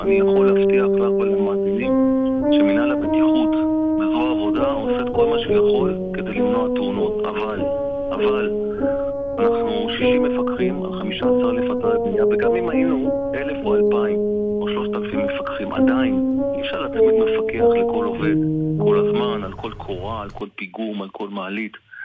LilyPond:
\new Staff \with { instrumentName = "tuba" } { \time 4/4 \tempo 4 = 99 g2. c'4 | d'4 dis'2~ dis'8 cis'8 | b8 ais8 gis8 fis4 b4 gis8~ | gis8 cis'4 gis4 cis'4 ais8~ |
ais8 b4 fis4 b4 ais8 | gis8 ais8 c'8 cis'4 gis4.~ | gis4 cis'4 c'4 cis'4 | a4 ais4 dis4 gis4 | }